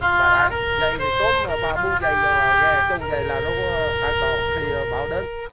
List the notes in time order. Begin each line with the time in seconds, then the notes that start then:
0.00 F4
0.50 A#4
0.98 C5
1.47 A#4
1.75 F4
2.01 G4
2.99 A#4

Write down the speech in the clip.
bài bản. Dây thì tóm 3 4 dây vào ghe, trong dây là nó an toàn khi ờ, bão đến.